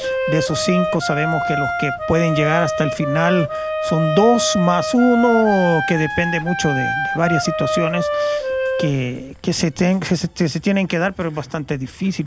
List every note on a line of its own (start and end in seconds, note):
0.00 0.47 C5
0.47 0.97 D#5
0.99 1.98 F5
1.98 2.97 D#5
2.98 3.47 D5
3.47 4.96 D#5
4.96 5.44 F5
5.44 5.93 G5
5.93 6.43 G#5
6.44 7.19 G5
7.19 7.43 F5
7.43 7.91 D#5
7.91 8.40 D5
8.40 8.90 C5